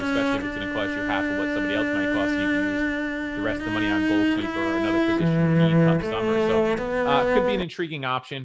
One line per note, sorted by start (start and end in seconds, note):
0.00 0.40 C#4
0.41 3.60 D4
3.60 4.40 D#4
4.42 5.20 E4
5.20 6.00 E3
6.01 6.77 A3
6.77 7.57 B3